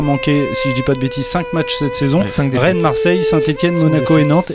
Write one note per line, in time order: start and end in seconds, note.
0.02 0.90 C5
0.90 2.69 B4
2.71 3.55 A4
3.55 4.44 C5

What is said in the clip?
manqué, si je dis pas de bêtises, 5 matchs cette saison. Rennes, Marseille, Saint-Etienne, Monaco et Nantes.